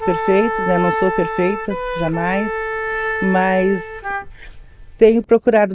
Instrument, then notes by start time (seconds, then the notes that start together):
oboe
0.00 A4
1.69 B4
2.12 A4
4.02 G4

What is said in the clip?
perfeitos, né? Não sou perfeita, jamais. Mas tenho procurado